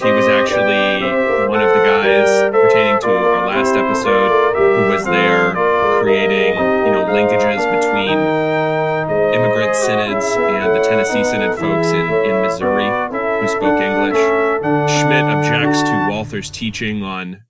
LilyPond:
<<
  \new Staff \with { instrumentName = "trumpet" } { \time 4/4 \tempo 4 = 119 dis''4 g''4 e''4 fis''4 | g''4 e''4 d''4 c''4 | d''4 e''4 f''4 d''4 | dis''2 f''2 |
g''2 dis''2 | e''4 fis''2 e''4~ | e''4 d''4 e''4 fis''4 | e''4 fis''2 a''4 | }
  \new Staff \with { instrumentName = "horn" } { \time 4/4 c''4 d''4 c''2 | d''4 c''4 ais'4 g'8. a'16 | ais'2 a'4 ais'4~ | ais'8 gis'8 g'4 c''4 ais'4~ |
ais'2 c''2 | gis'4 cis''4 b'8 a'8 gis'4 | cis''4 b'4 a'2~ | a'1 | }
  \new Staff \with { instrumentName = "trombone" } { \time 4/4 g'2. a'4 | ais'4 a'4 f'4 e'4 | f'4 g'4 c'4 f'4 | ais4 dis'2 d'4 |
dis'2. gis'8 fis'8 | e'2 dis'4 e'4~ | e'4 fis'4 e'4 d'4 | cis'4 d'2 fis'4 | }
  \new Staff \with { instrumentName = "tuba" } { \time 4/4 c'4 b4 c'8 ais8 a4 | g4 a4 ais4 c'4 | ais8 a8 g4 f4 ais8 gis8 | g4 c'8 ais8 gis4 ais4 |
dis2 gis2 | cis'8 b8 a4 b4 e4 | a4 b4 cis'4 d'4 | a4 d2 d'4 | }
>>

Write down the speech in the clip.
he was actually one of the guys pertaining to our last episode who was there creating, you know, linkages between immigrant synods and the Tennessee Synod folks in, in Missouri who spoke English. Schmidt objects to Walther's teaching on